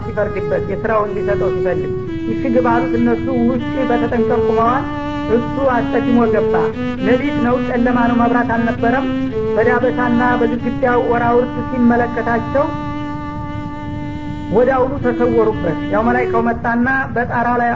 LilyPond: \new Staff \with { instrumentName = "viola" } { \time 4/4 \tempo 4 = 116 gis'2 fis'2 | e'2. d'4 | a4 d'2 cis'4 | a4 b8 c'8 d'8 b8 c'4~ |
c'8 b8 c'4 a4 d'4~ | d'8 cis'8 d'2.~ | d'1~ | d'4 e'4 d'4 fis'4 | }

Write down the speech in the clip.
ሲፈርድበት የስራው እንዲሰጠው ሲፈልግ ይሽ ግባሉት እነሱ ውጭ በተጠንቀቅ ቁመዋል እሱ አስቀድሞ ገባ። ሌሊት ነው ጨለማ ነው መብራት አልነበረም። በዳበሳና በግድግዳው ወራውርት ሲመለከታቸው ወዳውኑ ተሰወሩበት። ያው መላይካው መጣና በጣራ ላይ